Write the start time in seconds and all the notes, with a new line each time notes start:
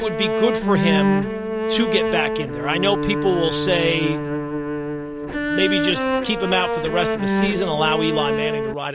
0.00 A3
0.61 G3
1.22 A3
2.47 D3
5.32 D4
5.93 C4
6.23 A#3
6.88 A3
7.18 G3
7.51 A3